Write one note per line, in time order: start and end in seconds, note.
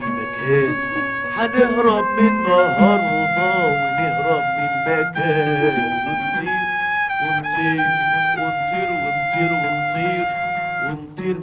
0.01 1.94 C#5
1.95 2.57 C5
2.57 5.14 F5
5.14 6.43 G5
6.45 7.09 G#5
7.09 7.41 G5
7.43 7.75 G#5
7.77 8.37 G5
8.37 10.95 F5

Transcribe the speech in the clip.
المكان هنهرب من النهارده ونهرب من المكان ونطير ونطير ونطير ونطير ونطير ونطير